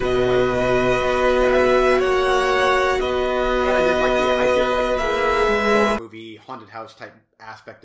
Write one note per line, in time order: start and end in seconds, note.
0.00 1.01 B2
0.00 4.98 F#4
0.00 1.98 B4
0.00 1.52 D#5
1.01 2.01 B3
1.52 2.00 E5
1.99 3.00 A#3
1.99 2.99 C#5
1.99 3.00 F#5
3.00 4.97 B3
3.00 5.99 B4
3.00 4.97 D#5
4.97 5.47 A#3
4.97 5.99 G#4
4.97 5.97 E5
5.47 5.97 G#3